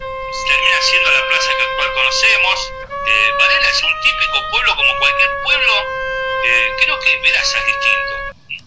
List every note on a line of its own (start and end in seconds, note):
0.00 2.86 C5
2.89 3.81 C#5
3.81 4.76 D#5
4.77 5.48 C#5
5.48 7.38 C5
7.38 8.32 C#5